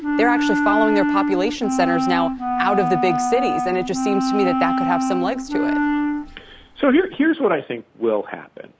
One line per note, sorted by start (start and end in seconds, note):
0.00 1.56 D4
1.58 2.36 C4
2.36 3.90 B3
3.90 5.46 C4
5.47 6.24 D4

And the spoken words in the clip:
they're actually following their population centers now out of the big cities. And it just seems to me that that could have some legs to it. So here, here's what I think will happen.